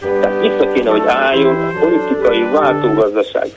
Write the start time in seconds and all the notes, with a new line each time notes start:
0.01 G3 B3 D4 G4
0.86 F#3 A3 A4
1.30 E3 E4 G4 C5
1.72 F#3 D4 A4
2.17 G3 B4
2.38 G4
2.59 D3 A4
2.84 F#4
2.94 C4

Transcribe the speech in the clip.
Tehát vissza kéne, hogy álljon a politikai váltógazdaság.